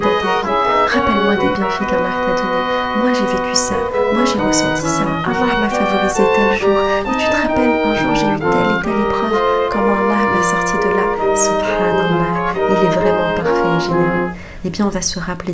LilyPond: <<
  \new Staff \with { instrumentName = "oboe" } { \time 4/4 \tempo 4 = 134 dis''4 e''4 fis''4. e''8 | dis''1~ | dis''8. e''4 fis''4 e''8 dis''8 fis''16~ | fis''8. g''4 a''4 ais''4 a''16~ |
a''8. g''2 f''4 dis''16~ | dis''4.~ dis''16 d''2~ d''16~ | d''4 dis''4 c''4. cis''8 | dis''4 c''4 ais'4 gis'4 | }
  \new Staff \with { instrumentName = "saxophone" } { \time 4/4 b'8 ais'8 gis'4 cis''4 b'8 ais'8 | b'1~ | b'2.~ b'8. ais'16~ | ais'8. d''4 c''4 d''4 dis''16~ |
dis''8. ais'2 a'4 ais'16~ | ais'8. c''4 ais'2~ ais'16~ | ais'2 gis'2 | ais'4 gis'4 f'2 | }
  \new Staff \with { instrumentName = "trombone" } { \time 4/4 gis'8 fis'8 e'8 dis'8 cis'4 fis'4~ | fis'1~ | fis'8. b8 cis'8 dis'4 cis'4 fis'16~ | fis'2~ fis'8. g'4 dis'16~ |
dis'2 d'8. c'4 g'16~ | g'8. f'2.~ f'16~ | f'4 dis'2 f'4 | dis'2 cis'4 c'4 | }
  \new Staff \with { instrumentName = "tuba" } { \time 4/4 gis4 cis'8 b8 ais8 gis8 fis4 | b1~ | b16 ais8 gis4 dis4 e4 fis16~ | fis8. b4 a4 g4 c'16~ |
c'16 d'8 dis'4 dis4 f4 g16~ | g8. a4 ais4~ ais16 f4 | gis4 g4 gis8 g8 f4 | g4 gis4 ais4 f4 | }
>>